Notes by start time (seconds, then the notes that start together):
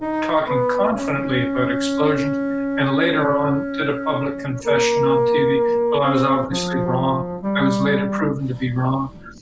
0.00 D#4
0.45 B3
0.93 C#4
4.63 A#3
6.00 C4
6.49 F3
7.41 G3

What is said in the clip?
talking confidently about explosions and later on did a public confession on TV. Well, I was obviously wrong. I was later proven to be wrong.